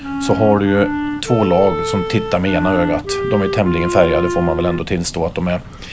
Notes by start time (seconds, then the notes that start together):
0.00 C#4
0.62 D4
1.24 A4
2.42 D4
3.04 G4
3.62 F4